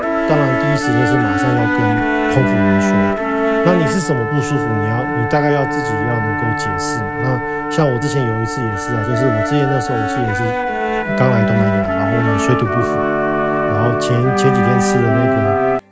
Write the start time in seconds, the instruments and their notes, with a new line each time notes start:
0.00 cello C#4, clarinet E4, trumpet A4, flute E5
0.79 clarinet D4, cello D4, flute F#5
1.21 cello C#4
1.57 cello B3, trumpet B4
1.99 cello A3
2.38 cello G3, flute E5
3.16 cello A3, clarinet C#4, trumpet A4
3.95 cello D3, clarinet D4, flute F#5
8.72 cello D4
9.08 flute E5
9.47 flute F#5
9.85 cello C#4
10.27 cello B3, trumpet B4
10.67 cello A3
11.05 cello G3, flute E5
11.85 cello A3, clarinet C#4, trumpet A4
12.25 flute D5
12.64 cello D3, clarinet A3, trumpet F#4
14.22 cello G3, clarinet B3, trumpet G4
15.01 cello C3, clarinet C4, flute E5
15.42 clarinet B3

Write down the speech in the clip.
当然第一时间是马上要跟空服员说。那你是什么不舒服？你要你大概要自己要能够解释嘛。那像我之前有一次也是啊，就是我之前那时候我记得也是刚来东南亚，然后呢水土不服，然后前前几天吃了那个